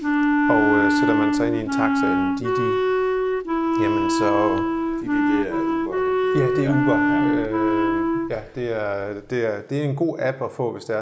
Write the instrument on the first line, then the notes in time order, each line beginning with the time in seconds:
clarinet
0.00 D4
1.63 C#4
2.41 F#4
3.44 E4
5.04 D4
5.48 E4
5.89 F#4
6.66 D4
7.49 E4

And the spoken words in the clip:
og øh, sætter man sig ind i en taxa eller en Didi, jamen så... Didi, det er Uber hernede. Ja, det er Uber. Ja, ja. Øh, ja det, er, det, er, det er en god app at få, hvis det er